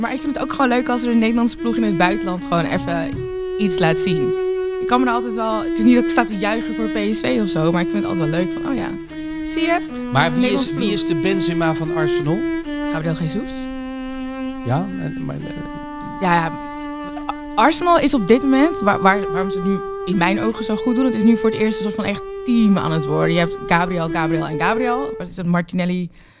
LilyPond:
\new Staff \with { instrumentName = "viola" } { \time 4/4 \tempo 4 = 76 dis'2 e'4 cis'4 | fis'2. e'4 | dis'4 e'2~ e'8 dis'8~ | dis'8 b4 e'4. f'8 e'8 |
d'8 c'2. d'8~ | d'2. g'4~ | g'4. e'8 a'2 | g'2~ g'8 e'8 a'4 | }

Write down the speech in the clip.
Maar ik vind het ook gewoon leuk als er een Nederlandse ploeg in het buitenland gewoon even iets laat zien. Ik kan me er altijd wel... Het is niet dat ik sta te juichen voor PSV of zo. Maar ik vind het altijd wel leuk van, oh ja. Zie je? Maar wie is, wie is de Benzema van Arsenal? Gabriel Jesus? Ja, maar, maar- Ja, ja. Arsenal is op dit moment, waar, waar, waarom ze het nu in mijn ogen zo goed doen, het is nu voor het eerst een soort van echt team aan het worden. Je hebt Gabriel, Gabriel en Gabriel. Wat is dat? Martinelli,